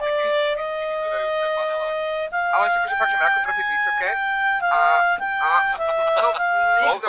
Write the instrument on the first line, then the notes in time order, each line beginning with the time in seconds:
clarinet
0.00 D5
0.56 D#5
2.31 F5
2.88 G5
3.45 G#5
4.05 G5
4.61 F5
5.18 G5
5.77 E5
6.37 F5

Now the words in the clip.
také indicky vyzerajúce paneláky. Ale sú akože fakt, že mrakodrapy vysoké a, a no, nič Koľko